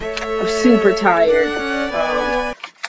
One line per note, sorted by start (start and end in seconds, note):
0.00 1.26 A3
0.00 1.92 A4
0.00 1.27 C#5
0.00 1.27 E5
1.27 1.58 D4
1.27 2.53 D5
1.27 1.91 F#5
1.58 1.89 C#4
1.89 2.53 B3
1.89 2.53 B4
1.89 2.53 G#5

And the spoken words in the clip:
I'm super tired. Um,